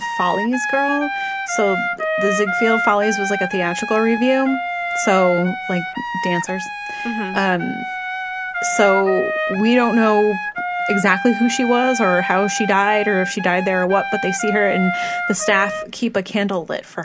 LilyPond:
\new Staff \with { instrumentName = "trumpet" } { \time 4/4 \tempo 4 = 121 ais''4 gis''4 g''4 f''4 | dis''4 f''4 g''4 gis''4~ | gis''4 f''2 fis''4 | ais''4 gis''2~ gis''16 fis''8.~ |
fis''4~ fis''16 f''4 dis''4 gis''8.~ | gis''4~ gis''16 f''4 g''4.~ g''16~ | g''2. gis''4 | g''4 f''2 dis''4 | }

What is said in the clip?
Follies girl. So the Ziegfeld Follies was like a theatrical revue so like dancers. Mm-hmm. Um, so we don't know exactly who she was or how she died or if she died there or what, but they see her and the staff keep a candle lit for